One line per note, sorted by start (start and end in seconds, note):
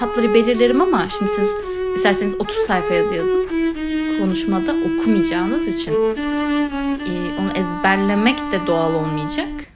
0.00 0.53 G#4
0.53 1.07 F#4
1.09 1.62 G#4
1.62 2.42 F#4
2.44 2.53 G#4
2.53 2.67 A4
2.68 3.18 G#4
3.18 3.45 F#4
3.50 3.74 E4
3.74 4.28 D#4
4.29 5.87 E4
5.87 6.13 A3
6.16 6.70 D4
6.70 6.96 C#4
6.99 9.64 D4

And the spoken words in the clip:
hatları belirlerim ama şimdi siz isterseniz 30 sayfa yazı yazın konuşmada okumayacağınız için e, onu ezberlemek de doğal olmayacak.